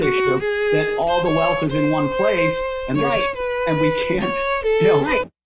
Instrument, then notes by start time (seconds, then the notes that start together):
violin
0.01 F#4
0.39 G#4
1.07 C5
1.24 C#5
1.69 C5
2.94 C#5
3.34 B4
4.21 C#5
4.62 A4
5.06 B4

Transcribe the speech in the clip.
issue that all the wealth is in one place and there's right. and we can't you know. Right. And,